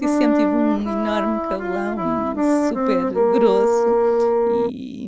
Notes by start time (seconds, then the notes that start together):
0.00 D4
0.84 E4
1.58 F4
1.96 E4
2.35 D4
2.73 C4
3.14 A#3